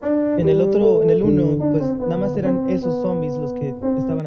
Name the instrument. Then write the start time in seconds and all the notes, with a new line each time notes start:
tuba
0.01 D4
0.42 G3
0.80 A3
1.23 D3
1.60 D4
1.79 C4
1.99 B3
2.43 C4
2.81 B3
3.81 C4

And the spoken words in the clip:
en el otro, en el uno, pues nada más eran esos zombies los que estaban